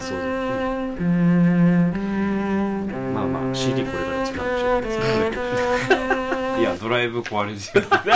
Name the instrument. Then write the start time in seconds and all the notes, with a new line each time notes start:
cello
0.00 C4
0.99 F3
1.92 G3
2.92 C3
3.85 C4
4.37 B3
4.83 A3
5.35 B3
5.81 C4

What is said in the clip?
そうですね、うん。まあまあ CD これから作らなくちゃいけないですけどね。いやドライブ壊れて